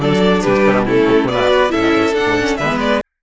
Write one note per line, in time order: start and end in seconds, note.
0.00 0.44 F#3
0.00 0.86 D4
0.00 0.42 A4
0.00 0.42 D5
0.42 0.87 G3
0.42 0.85 G4
0.42 0.85 B4
0.85 1.29 A3
0.85 1.29 C#4
0.85 1.28 E4
0.85 1.27 A4
1.27 1.72 B3
1.27 1.69 F#4
1.27 1.72 B4
1.27 1.71 D5
1.69 2.12 C#4
1.69 2.12 E4
1.69 2.58 A4
1.69 2.14 E5
2.12 2.56 D4
2.12 2.38 D4
2.12 2.56 F#5
2.38 2.60 C#4
2.56 3.01 G#3
2.56 3.01 B3
2.56 3.01 B4
2.56 2.78 E5
2.79 3.01 D5